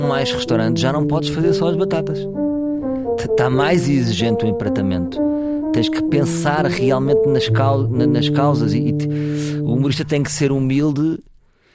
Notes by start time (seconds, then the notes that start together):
0.00 B3
0.46 E3
0.92 D3
1.41 G3
2.34 D4
2.81 C4
3.04 A#3
3.26 A3
3.52 G3
3.71 F3
4.20 A#3
4.64 C4
5.15 D4
5.62 D#4
6.08 E3
6.56 F3
6.77 G3
7.05 A3
7.47 A2
7.95 D3